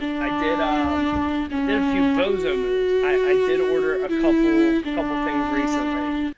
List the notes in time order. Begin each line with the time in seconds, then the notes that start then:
0.00 D4
1.51 C#4
2.23 F#4
4.09 E4
4.84 D4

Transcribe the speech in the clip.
I did um, I did a few bozo moves. I, I did order a couple couple things recently.